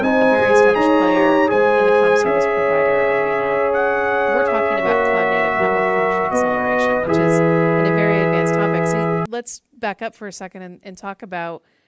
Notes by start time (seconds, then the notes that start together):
0.00 C4 D#4 C5 G#5
0.40 G#3 G#4
0.75 D#4 C#5 A#5
1.14 G4
1.47 G#3 G#4 C5 G#5
2.24 C#4 C#5 E5
3.73 F#5
4.46 E5
4.81 A#3 F#4
5.57 F#3 A#4
6.31 B3 B4 D#5
7.06 E3 G#4 E5